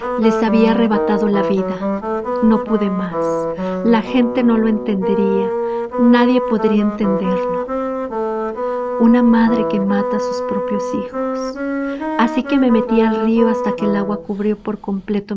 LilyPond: \new Staff \with { instrumentName = "bassoon" } { \time 4/4 \tempo 4 = 135 b8 a8 g4 dis4 e8 fis8 | g8 a8 b4 gis4 e4 | fis4 b,2~ b,16 ais8.~ | ais4~ ais16 b4. a8 gis8 e16~ |
e16 b4 c'4 a4 b8.~ | b4~ b16 e4 b4.~ b16~ | b4 c'4 cis'4 dis'4 | cis'8 b8 a4 b4 e4 | }